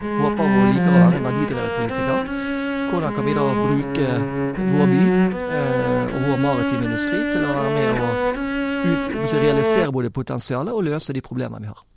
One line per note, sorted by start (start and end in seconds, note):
0.00 0.37 G#3
0.37 0.74 G3
0.74 1.12 F3
1.17 1.51 G#3
1.51 1.89 A#3
1.89 2.26 C4
2.26 3.02 C#4
3.03 3.78 G#3
3.78 4.54 C#3
4.56 5.31 F#3
5.31 6.07 B3
6.11 6.83 C#4
6.83 7.57 D4
7.57 7.95 A3
7.99 8.34 B3
8.34 9.10 C#4
9.13 9.86 A3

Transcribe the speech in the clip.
håper og liker å være en verdidrevet politiker, hvordan kan vi da bruke vår by eh, og vår maritime industri til å være med og realisere både potensialet og løse de problemene vi har.